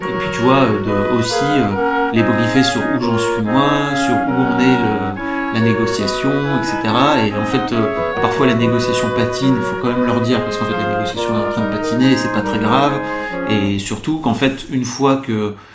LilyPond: <<
  \new Staff \with { instrumentName = "flute" } { \time 4/4 \tempo 4 = 140 cis''2 dis''4 f''4 | fis''4 dis''4 f''8 dis''8 cis''4 | dis''4 f''4 fis''2 | gis''4 cis''4 dis''4 gis''4 |
a''4 gis''8 fis''8 e''4 fis''8 e''8 | dis''2 cis''4 dis''4~ | dis''4 f''4 d''4 dis''4 | c''4 ais'4 c''4 cis''4 | }
  \new Staff \with { instrumentName = "oboe" } { \time 4/4 ais'2 b'2 | ais'4 gis'2 ais'4 | gis'2 ais'2 | cis''2 b'2 |
cis''4 dis''4 cis''2 | b'2 ais'4 b'4 | c''2 ais'2 | gis'4 ais'4 gis'2 | }
  \new Staff \with { instrumentName = "clarinet" } { \time 4/4 fis'2. gis'4 | cis'4 dis'4 cis'8 dis'8 f'4 | dis'4 cis'2. | e'4 fis'2 e'4~ |
e'4 dis'4 gis'4 fis'4~ | fis'1 | gis'2 f'4 dis'4~ | dis'2. cis'4 | }
  \new Staff \with { instrumentName = "bassoon" } { \time 4/4 fis2 b4 ais8 gis8 | ais4 c'4 cis'4 ais4 | c'4 cis'4 fis2 | cis'4 ais4 b4 e'8 dis'8 |
cis'4 c'4 cis'8 b8 ais4 | b2 fis4 b4 | gis4 f4 ais8 gis8 g8 dis8 | gis4 g4 gis4 f4 | }
>>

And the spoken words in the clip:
Et puis tu vois, euh, de aussi euh, les briefer sur où j'en suis moi, sur où en est le, la négociation, etc. Et en fait, euh, parfois la négociation patine. Il faut quand même leur dire parce qu'en fait la négociation est en train de patiner, et c'est pas très grave. Et surtout qu'en fait, une fois que